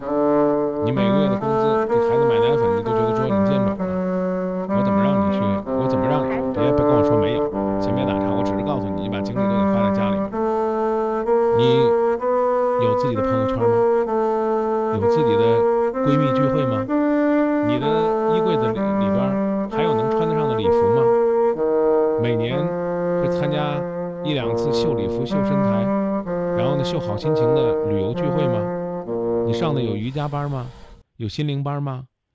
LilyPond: \new Staff \with { instrumentName = "bassoon" } { \time 4/4 \tempo 4 = 64 d4 g8 a8 ais4 a8 g8 | fis4 g4 c4 d4 | g,2 g4 a4 | ais4 b4 c'8 ais8 a4 |
ais4 c'4 d'4 a4 | g4 a4 ais4 dis4 | f2 ais,4 g4 | f4 dis4 f4 ais,4 | }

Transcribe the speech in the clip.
你每个月的工资给孩子买奶粉，你都觉得捉襟见肘了。我怎么让你去？我怎么让你别别跟我说没有？先别打岔，我只是告诉你，你把精力都得花在家里边。你有自己的朋友圈吗？有自己的闺蜜聚会吗？你的衣柜子里里边还有能穿得上的礼服吗？每年会参加一两次秀礼服、秀身材，然后呢秀好心情的旅游聚会吗？你上的有瑜伽班吗？有心灵班吗？